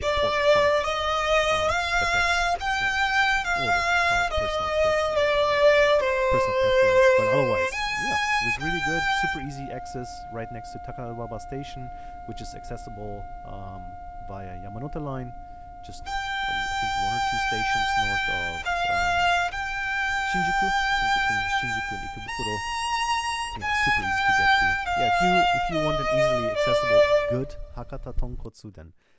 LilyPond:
\new Staff \with { instrumentName = "violin" } { \time 4/4 \tempo 4 = 70 d''4 dis''4 f''4 g''4 | f''4 dis''4 d''4 c''4~ | c''4 gis''4 g''4 f''4~ | f''1~ |
f''2~ f''8. g''4~ g''16~ | g''4.~ g''16 f''4 g''4~ g''16~ | g''2 ais''4. gis''8 | g''4 f''4 dis''4 d''4 | }